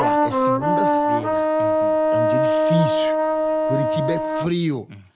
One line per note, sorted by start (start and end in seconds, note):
0.00 0.30 D4
0.30 0.60 C4
0.60 1.22 D4
1.22 4.47 D#4